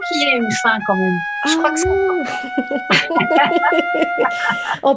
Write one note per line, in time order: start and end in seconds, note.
0.00 0.39 F5
0.39 0.78 F#5
0.79 1.57 G#5
1.58 3.13 F#5
3.13 4.68 F5